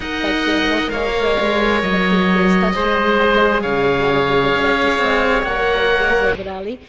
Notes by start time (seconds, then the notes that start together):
0.00 D#4 A#4 D#5 F#5
0.90 A#3 C#5 F5
1.39 G#3
1.82 F#3 D#5
2.74 G#3 G#4 C5
3.61 C#3 C#5 F5
4.54 C#4
4.98 C4
5.42 A#3 A#4 F#5